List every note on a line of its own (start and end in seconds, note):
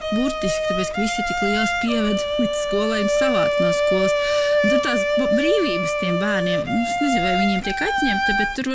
0.00 0.93 D#5
0.93 1.87 F5
1.87 6.64 D5
6.66 7.61 F5
7.63 8.57 G5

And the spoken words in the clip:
burtiski, tāpēc, ka visi tik liels pieved līdz skolai un savāc no skolas. Un tur tās brīvības tiem bērniem, nu, es nezinu, vai viņiem tiek atņemta, bet tur